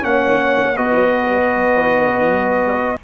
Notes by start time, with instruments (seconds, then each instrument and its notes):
0.00 tuba A#3, trombone C#4, horn C#5, trumpet F#5
0.76 tuba B3, trombone F#4, horn B4, trumpet D#5